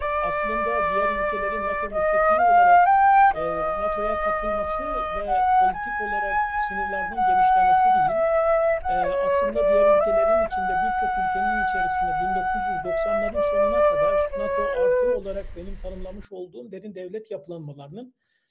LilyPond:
\new Staff \with { instrumentName = "flute" } { \time 4/4 \tempo 4 = 126 d''1 | dis''4 f''4 g''4 dis''4~ | dis''2. fis''4 | gis''2. fis''4~ |
fis''4 e''4. fis''8 cis''4 | d''4 e''4 fis''2~ | fis''2. e''4 | d''2 cis''4 b'4 | }